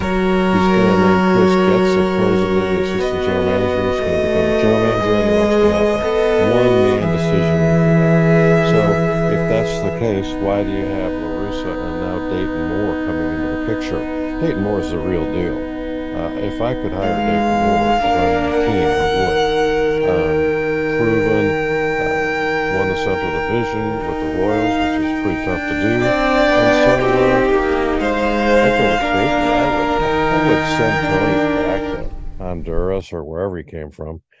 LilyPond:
<<
  \new Staff \with { instrumentName = "violin" } { \time 4/4 \tempo 4 = 60 cis''2. dis''4~ | dis''2. e''4~ | e''2 fis''2~ | fis''1~ |
fis''4 f''4. fis''4. | g''1~ | g''8 f''8 g''2. | f''2 g''2 | }
  \new Staff \with { instrumentName = "violin" } { \time 4/4 ais'2. b'4~ | b'1~ | b'1~ | b'1~ |
b'2 ais'2~ | ais'1~ | ais'2 d''4 g'4 | c''4 ais'2. | }
  \new Staff \with { instrumentName = "viola" } { \time 4/4 fis'1~ | fis'4 gis'4 a'8 fis'8 gis'4~ | gis'2 dis'2~ | dis'1~ |
dis'2 d'4 dis'4~ | dis'1~ | dis'2 d'4 dis'4~ | dis'4 d'4 dis'4 d'4 | }
  \new Staff \with { instrumentName = "cello" } { \time 4/4 fis2. b4 | a4 gis4 b4 e4~ | e2 b2~ | b1~ |
b4 gis4 ais4 dis4~ | dis1 | dis'4. d'8 c'8 b8 c'8 ais8 | gis4 ais4 dis2 | }
>>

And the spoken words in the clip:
He's going to name Chris Getz, supposedly the assistant general manager, is going to become the general manager, and he wants to have a one man decision making guy. So if that's the case, why do you have LaRussa and now Dayton Moore coming into the picture? Dayton Moore is the real deal. Uh, if I could hire Dayton Moore to run my team, I would. Um, proven, uh, won the Central Division with the Royals, which is pretty tough to do. And so, uh, I'd go with Dayton. I would I would send Tony back to Honduras or wherever he came from.